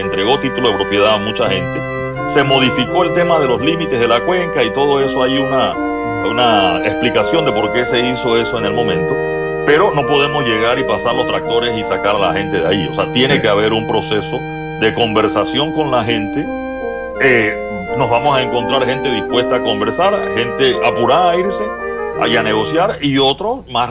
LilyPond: <<
  \new Staff \with { instrumentName = "trumpet" } { \time 4/4 \tempo 4 = 84 d''2 e''4 f''4 | e''4 d''2 dis''4 | f''4 g''4 f''2 | dis''2 d''4 dis''4 |
f''4 g''2.~ | g''1 | f''2 g''4 dis''4~ | dis''2 d''4 dis''4 | }
  \new Staff \with { instrumentName = "horn" } { \time 4/4 b'2 c''4. b'8 | c''4 b'2 c''4 | ais'2 c''4 ais'8 gis'8 | g'2 ais'2~ |
ais'1~ | ais'2. c''4~ | c''4 ais'8 gis'8 g'2 | ais'4 c''4. ais'4. | }
  \new Staff \with { instrumentName = "trombone" } { \time 4/4 g'2. f'4 | g'1 | f'4 dis'2 d'4 | ais2 f'4 dis'4~ |
dis'8 d'8 dis'2.~ | dis'1~ | dis'4 d'2 dis'4 | g'4 f'4. g'16 gis'16 g'4 | }
  \new Staff \with { instrumentName = "tuba" } { \time 4/4 g2 c4 d4 | e8 f8 g2 c'4 | d'4 dis'4 gis4 ais4 | dis2 ais4 g8 dis8 |
ais4 dis2.~ | dis4 dis'4. d'8 c'8 ais8 | gis4 ais4 b4 c'4 | g4 a4 ais4 dis4 | }
>>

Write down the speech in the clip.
entregó título de propiedad a mucha gente, se modificó el tema de los límites de la cuenca y todo eso hay una, una explicación de por qué se hizo eso en el momento, pero no podemos llegar y pasar los tractores y sacar a la gente de ahí. O sea, tiene que haber un proceso de conversación con la gente. Eh, nos vamos a encontrar gente dispuesta a conversar, gente apurada a irse y a negociar y otros más